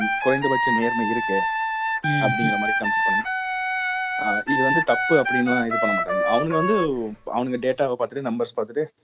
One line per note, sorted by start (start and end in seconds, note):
0.00 0.20 G5
0.20 0.41 G#5
0.41 0.81 A#5
0.81 2.02 A5
2.03 2.83 G5
2.83 3.24 A5
3.24 4.46 F#5
4.46 4.87 A5
4.87 5.24 F#5
5.24 5.44 G5
5.45 5.66 F#5
5.69 6.08 E5
6.08 6.48 D5
6.50 6.90 C#5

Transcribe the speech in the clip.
குறைந்தபட்ச நேர்மை இருக்கு அப்படிங்கிற மாதிரி காமிச்சு பண்ணுங்க ஆஹ் இது வந்து தப்பு அப்படின்லாம் இது பண்ண மாட்டாங்க. அவனுங்க வந்து அவனுங்க டேட்டாவை பார்த்துட்டு நம்பர்ஸ் பார்த்துட்டு